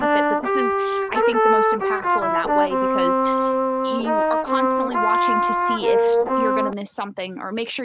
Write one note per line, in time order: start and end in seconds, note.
0.00 0.43 D4
0.44 1.11 G4
1.15 1.21 A4
1.21 1.32 A#4
1.33 1.78 A4
1.80 2.02 G4
2.03 2.21 F4
2.21 2.44 E4
2.47 2.69 D4
2.69 4.04 C4
4.05 4.46 D#4
4.46 4.91 C4
4.93 5.81 F4
5.81 6.26 A#3
6.27 6.72 C4